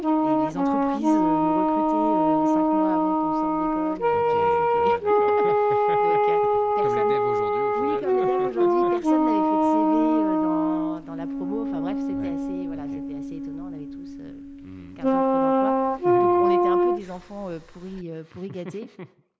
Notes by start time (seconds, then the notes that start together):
0.00 D#4
0.51 C#4
0.98 D#4
3.99 A#4
5.00 G#4
8.00 F#4
8.51 F4
9.00 D#4
11.00 C#4
14.98 C4
15.99 F4